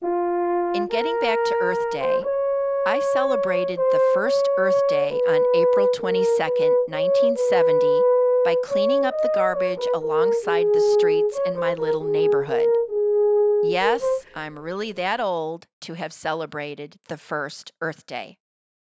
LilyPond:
\new Staff \with { instrumentName = "horn" } { \time 4/4 \tempo 4 = 135 f'2 ais'2~ | ais'8 c''8 cis''2.~ | cis''8 c''4 cis''2 b'8~ | b'4. ais'4 b'4 cis''8~ |
cis''8 b'2. cis''8~ | cis''8 dis''4 cis''8 b'8 ais'4 gis'8~ | gis'4. cis''8 c''8 ais'8 gis'4 | ais'4 gis'2 ais'8 c''8 | }